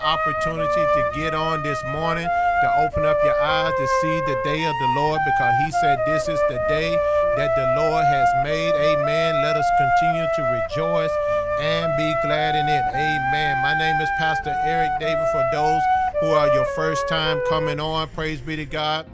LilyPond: \new Staff \with { instrumentName = "flute" } { \time 4/4 \tempo 4 = 108 dis''4 d''4 dis''2 | f''4~ f''16 d''4 c''4.~ c''16~ | c''16 ais''4 g''4 f''8 dis''8 d''8 dis''16~ | dis''16 d''4 e''4 f''4 d''8.~ |
d''16 e''4 f''4 e''4 d''8.~ | d''4~ d''16 e''4 fis''4 g''8.~ | g''2 fis''4 e''4 | fis''4 d''4 cis''4 b'4 | }